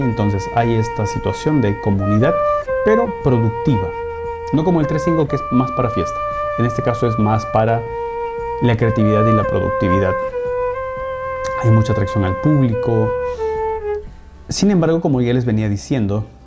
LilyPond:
\new Staff \with { instrumentName = "flute" } { \time 4/4 \tempo 4 = 137 ais'1~ | ais'8 dis''8 d''4 c''4 ais'4~ | ais'2. c''4 | d''1~ |
d''4. ais'2~ ais'8 | c''8 d''4 c''2 b'8~ | b'8 c''2.~ c''8~ | c''4 b'4. a'4 gis'8 | }